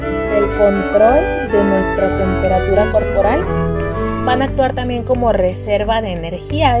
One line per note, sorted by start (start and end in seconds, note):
0.00 0.25 D4
0.00 0.49 E4
0.00 0.99 A4
0.00 0.49 E5
0.25 0.49 C#4
0.49 0.72 D4
0.49 1.48 D4
0.49 0.99 F#5
0.72 0.97 C#4
0.98 1.48 B3
0.98 1.49 B4
0.98 1.48 G5
1.48 1.96 C#4
1.48 1.97 E4
1.48 2.47 A4
1.48 1.98 A5
1.96 2.20 D4
1.96 2.21 D4
1.96 2.96 F#5
2.21 2.46 C#4
2.21 2.45 E4
2.45 2.71 B3
2.45 2.94 F#4
2.45 2.72 D5
2.71 2.96 A3
2.71 2.93 C#5
2.93 3.18 G#3
2.93 3.45 B3
2.93 3.18 B4
2.93 3.19 E5
3.18 3.42 F#3
3.18 3.45 A4
3.18 3.44 D5
3.45 3.94 E3
3.45 4.44 E4
3.45 3.94 G#4
3.45 3.69 C#5
3.73 3.92 D5
3.92 4.44 A3
3.92 4.43 A4
3.92 4.42 C#5